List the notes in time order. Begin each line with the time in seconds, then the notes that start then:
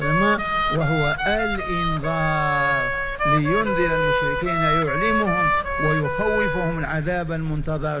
0.00 C#5
0.37 D#5
0.80 F5
1.17 F#5
1.38 F5
1.58 D#5
2.02 C#5
3.18 D5
3.44 C#5
3.65 B4
4.45 E5
4.86 C#5
5.25 D5
5.64 C#5
6.03 B4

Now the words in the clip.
الله عليه وسلم وهو الإنذار لينذر المشركين يعلمهم ويخوفهم العذاب المنتظر